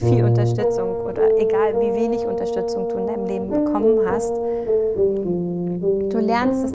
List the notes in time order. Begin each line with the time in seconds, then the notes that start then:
0.00 A#2
0.58 A#3
1.16 A3
1.72 A#3
3.50 D4
3.79 A3
4.09 A#3
4.65 A3
4.96 G3
5.24 F3
5.81 G3
6.42 C4